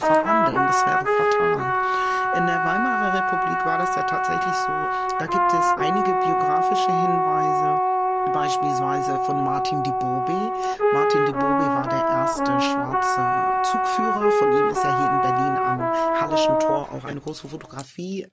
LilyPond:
\new Staff \with { instrumentName = "trombone" } { \time 4/4 \tempo 4 = 114 dis'8 e'8 fis'4 gis'4 fis'4~ | fis'1~ | fis'2 f'4 fis'4~ | fis'1~ |
fis'1~ | fis'8 gis'4 cis'4 e'4 cis'8~ | cis'8 fis'2~ fis'8 gis'4 | fis'2 e'4 dis'4 | }